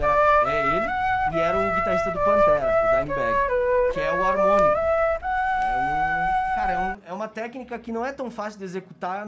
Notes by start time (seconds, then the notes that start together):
0.01 D5
0.44 E5
0.87 F#5
1.31 E5
2.15 D5
2.61 E5
3.08 C#5
3.48 B4
3.94 C#5
4.35 D5
4.74 E5
5.21 F#5